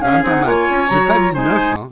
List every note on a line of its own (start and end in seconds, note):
0.00 0.22 C#4
0.00 0.45 G#4
0.00 0.23 F5
0.22 0.44 C4
0.22 0.44 D#4
0.22 0.47 F#5
0.44 0.67 A#3
0.44 0.87 F4
0.44 1.33 C#5
0.44 0.89 G#5
0.70 0.90 C#4
0.89 1.33 F#3
0.89 1.12 F#4
0.89 1.33 A#5
1.12 1.33 F4
1.33 1.76 G#3
1.33 1.76 D#4
1.33 1.76 C5
1.33 1.76 G#5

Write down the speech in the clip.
quand même pas mal. J'ai pas dit 9, hein,